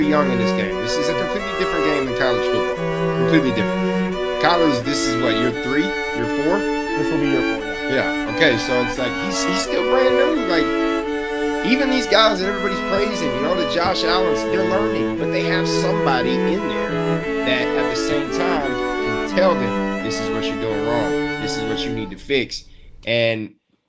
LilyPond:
<<
  \new Staff \with { instrumentName = "violin" } { \time 4/4 \tempo 4 = 87 cis''4 d''4 e''4 d''4 | cis''2 d''4 e''4 | fis''4 a''4. g''8 fis''4 | g''4 fis''8 e''8 d''4 e''4 |
fis''2 e''4 d''4 | cis''2 b'2 | e''2. fis''4 | e''2 fis''2 | }
  \new Staff \with { instrumentName = "violin" } { \time 4/4 ais'4 b'4 cis''4 b'4~ | b'4 ais'4 b'4 a'4~ | a'1 | b'4 cis''4 b'4 a'4~ |
a'2 b'2 | a'2 gis'4. a'8 | b'8 gis'8 a'4. g'8 fis'4 | b'4 a'2. | }
  \new Staff \with { instrumentName = "viola" } { \time 4/4 fis'2 g'4 fis'4 | g'4 fis'2 e'4 | d'2 e'4 d'4~ | d'4 cis'4 fis'4 e'4 |
d'2 b2 | e'1~ | e'8 d'8 cis'8 d'8 e'8 cis'8 d'4~ | d'4 cis'4 d'4 cis'4 | }
  \new Staff \with { instrumentName = "cello" } { \time 4/4 fis4 b4 ais4 b4 | e4 fis4 b4 cis'4 | d'2 cis'4 d'4 | b4 ais4 b4 cis'4 |
d'2 gis2 | a4 a,4 e4. fis8 | gis8 e8 a8 b8 cis'8 a8 b8 a8 | g4 a4 d2 | }
>>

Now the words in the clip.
young in this game. This is a completely different game than college football. Completely different. Kyler's this is what year three, year four. This will be year four, yeah. Yeah. Okay. So it's like he's he's still brand new. Like even these guys that everybody's praising, you know, the Josh Allen's, they're learning, but they have somebody in there that at the same time can tell them this is what you're doing wrong. This is what you need to fix. And